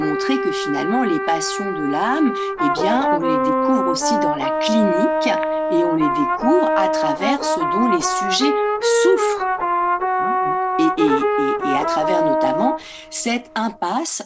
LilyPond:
\new Staff \with { instrumentName = "trombone" } { \time 4/4 \tempo 4 = 150 g'1~ | g'2~ g'8 f'8 dis'8 d'8 | c'2 d'4 dis'4~ | dis'2. f'4 |
dis'2 cis'8 dis'8 f'4 | fis'4 gis'4 ais'4 gis'8 fis'8 | f'4 fis'2~ fis'8 gis'16 a'16 | gis'4 fis'8 e'8 dis'2 | }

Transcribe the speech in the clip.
montrer que finalement les passions de l'âme, eh bien, on les découvre aussi dans la clinique et on les découvre à travers ce dont les sujets souffrent. Hein, et, et à travers notamment cette impasse